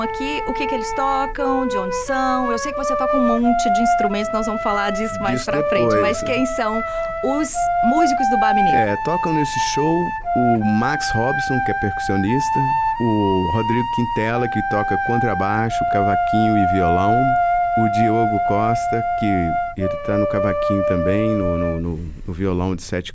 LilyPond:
\new Staff \with { instrumentName = "flute" } { \time 4/4 \tempo 4 = 88 a'2 b'4 cis''4 | d''4 f''4 e''2 | d''4 e''2 f''4 | g''4 a''2 f''8 g''8~ |
g''2 a''4 ais''4~ | ais''4 g''2 f''4~ | f''1~ | f''4 d''2. | }